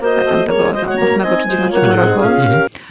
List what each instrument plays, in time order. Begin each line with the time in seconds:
0.00 bassoon A#3, horn F#4, clarinet C5 D#5
0.25 bassoon A3
0.46 bassoon A#3, horn G#4, clarinet C#5
0.72 bassoon G#3, horn F#4, clarinet C5 D#5
0.85 clarinet C#5 F#5
0.96 bassoon A#3, clarinet A#5
1.20 bassoon C4, horn D#4, clarinet D#5 G#5
1.46 bassoon G#3, horn F4, clarinet C5
1.70 bassoon A#3, clarinet C#5 F#5
1.96 bassoon C4, horn D#4, clarinet G#4
2.19 bassoon C#4, horn F4, clarinet F5
2.45 horn G4, clarinet A#4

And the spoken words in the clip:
tamtego tam ósmego czy dziewiątego roku. Mhm.